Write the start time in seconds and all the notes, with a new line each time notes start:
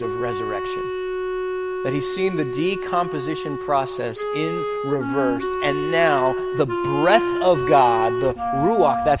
0.00 F#4
4.16 G#4
4.98 C#4
5.38 F#4
6.66 F4
7.50 F#4
8.35 A#3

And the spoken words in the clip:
of resurrection. That he's seen the decomposition process in reverse, and now the breath of God, the ruach, that